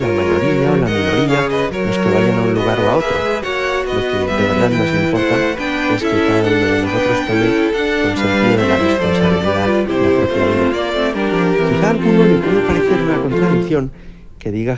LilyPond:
<<
  \new Staff \with { instrumentName = "violin" } { \time 4/4 \tempo 4 = 140 cis''2 fis''4 f''8 dis''8 | cis''2 dis''4 e''4 | fis''4 dis''4 e''4 g''4 | fis''4 g''4 e''4 fis''4 |
g''2 fis''4 f''4 | e''4 d''2 c''4~ | c''4 d''4 ais'2 | a'4 g'2 f'4 | }
  \new Staff \with { instrumentName = "violin" } { \time 4/4 ais'2 dis''4 cis''8 b'8 | ais'2 b'2 | cis''4 b'2. | c''4 b'4 a'2 |
b'4 a'2 b'4 | c''4. b'16 a'16 b'4 g'4 | f'2 g'2 | f'2 e'4 f'4 | }
  \new Staff \with { instrumentName = "viola" } { \time 4/4 f'4 fis'4 ais'4 gis'4 | fis'2. gis'4 | fis'2 b4 e'4~ | e'4 d'4 e'4 d'4~ |
d'4 e'4 d'2 | c'8 e'8 a'4 g'8 f'8 e'4 | c'4 ais8 c'8 d'4 c'4~ | c'4 d'4 c'8 ais8 a4 | }
  \new Staff \with { instrumentName = "cello" } { \time 4/4 ais8 gis8 fis8 f8 dis4 cis4 | fis2 b4 ais8 gis8 | ais4 b4 g8 fis8 e4 | a4 b4 cis'4 d'4 |
b4 cis'4 d'4 g4 | a8 g8 f4 g4 c4 | a4 ais8 a8 g8 f8 e4 | f4 ais,4 c4 f4 | }
>>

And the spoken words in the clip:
la mayoría o la minoría, los que vayan a un lugar o a otro, lo que de verdad nos importa es que cada uno de nosotros tome con sentido de la responsabilidad la propia vida. Quizá a alguno le puede parecer una contradicción que diga